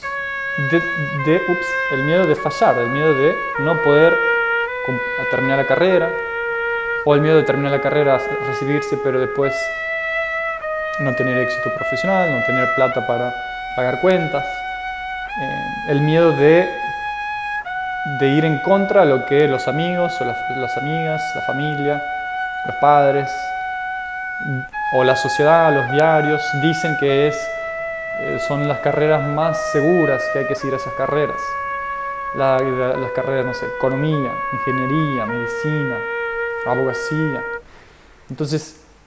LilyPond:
\new Staff \with { instrumentName = "trumpet" } { \time 4/4 \tempo 4 = 51 cis''4 c''4 cis''4 ais'4 | b'4 ais'4 gis'2 | e''4 dis''4 e''4 fis''4~ | fis''4 gis''2 fis''4~ |
fis''1~ | fis''4 gis''4 fis''4 e''4~ | e''4 dis''4 cis''2 | b'4 cis''4 ais'2 | }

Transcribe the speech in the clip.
De, el miedo de fallar, el miedo de no poder terminar la carrera, o el miedo de terminar la carrera, recibirse, pero después no tener éxito profesional, no tener plata para pagar cuentas, eh, el miedo de, de ir en contra de lo que los amigos o las, las amigas, la familia, los padres o la sociedad, los diarios dicen que es, eh, son las carreras más seguras, que hay que seguir esas carreras. las carreras, no sé, economía, ingeniería, medicina, abogacía. Entonces,